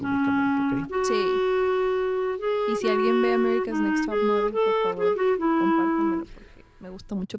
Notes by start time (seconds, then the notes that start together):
0.00 C#4
0.89 F#4
2.38 G#4
2.80 F#4
3.67 D#4
4.08 G#4
4.51 A4
4.97 G#4
5.15 F#4
5.37 E4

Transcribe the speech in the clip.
únicamente, ¿ok? Sí. Y si alguien ve America's Next Top Model, por favor, compártanmelo porque me gusta mucho